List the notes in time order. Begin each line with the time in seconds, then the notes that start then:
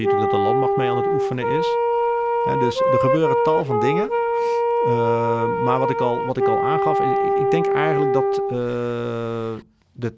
0.00 G4
1.39 A#4
2.74 C5
3.18 A#4
3.64 G#4
4.07 A#4
6.34 G4